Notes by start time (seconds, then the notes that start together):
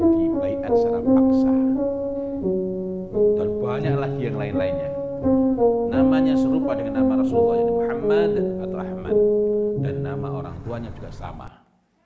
0.00 E4
0.33 C#4
0.68 A#3
1.05 C4
1.75 C#4
2.42 F#3
3.13 G#3
3.83 C#3
4.52 C#4
5.23 C4
5.57 A#3
5.92 C4
6.61 C#4
6.95 C4
7.32 A#3
8.01 G#3
8.35 F#3
9.08 G#3
9.76 C#3